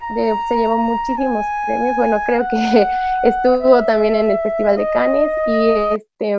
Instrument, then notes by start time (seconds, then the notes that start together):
flute
0.00 A#5
1.17 G#5
2.36 F#5
3.59 E5
4.76 D#5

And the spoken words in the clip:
de- se llevó muchísimos premios. Bueno, creo que estuvo también en el Festival de Cannes y este,